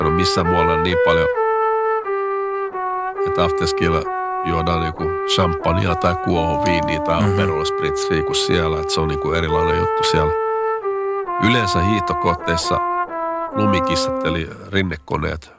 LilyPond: \new Staff \with { instrumentName = "trombone" } { \time 4/4 \tempo 4 = 133 g'4 a'4 b'4 a'4~ | a'8 g'4. fis'4 g'4~ | g'4 fis'2 g'4~ | g'8 e'8 fis'4 d'2 |
g'1~ | g'4 a'2. | g'4 f'2~ f'8 e'8 | f'4 e'4 c'2 | }